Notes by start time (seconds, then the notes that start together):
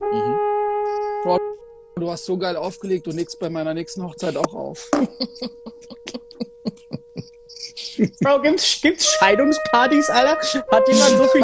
0.01 G#4
1.58 A#4
9.04 D#5
10.67 C5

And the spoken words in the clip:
Mhm. Du hast so geil aufgelegt, du legst bei meiner nächsten Hochzeit auch auf. Bro, gibt's, gibt's Scheidungspartys, Alter? Hat jemand so viel